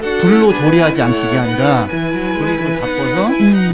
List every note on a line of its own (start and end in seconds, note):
0.00 0.27 D4
0.00 0.26 F#4
0.00 0.47 A4
0.00 0.48 F#5
0.27 0.49 C#4
0.27 0.48 E4
0.48 0.95 B3
0.48 0.71 D4
0.48 0.96 B4
0.48 0.94 G#5
0.73 1.42 E4
0.95 1.42 A3
0.95 1.42 C#5
0.95 1.88 F#5
1.42 1.88 B3
1.42 1.89 D#4
1.42 3.72 B4
1.88 2.14 E3
1.88 2.81 E4
1.88 2.81 G#5
2.14 2.34 F#3
2.34 2.57 G#3
2.59 2.80 E3
2.80 3.27 B3
2.80 3.25 D#4
2.80 3.27 F#5
3.25 3.48 E4
3.25 3.50 E4
3.25 3.54 G#5
3.52 3.72 D#4
3.52 3.72 F#5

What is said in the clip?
불로 조리하지 않기 게 아니라 조리기구를 바꿔서 음.